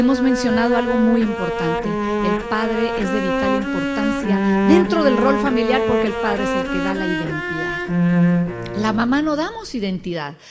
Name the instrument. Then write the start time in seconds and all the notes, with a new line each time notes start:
cello
0.00 B3
1.23 A#3
1.82 G#3
2.40 A#3
3.02 C4
3.62 C#4
4.24 G3
4.85 G#3
5.48 A3
6.07 A#3
6.36 C4
6.65 C#4
6.95 D#4
7.29 F4
7.88 F3
8.46 A#2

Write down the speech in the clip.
hemos mencionado algo muy importante. El padre es de vital importancia dentro del rol familiar porque el padre es el que da la identidad. La mamá no damos identidad.